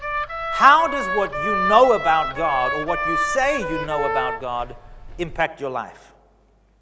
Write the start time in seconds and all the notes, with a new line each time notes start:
0.00 D5
0.28 E5
0.77 C#5
1.31 D5
1.82 E5
2.34 C#5
2.87 D5
3.39 C#5
3.60 B4
3.89 A4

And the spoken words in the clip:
How does what you know about God or what you say you know about God impact your life?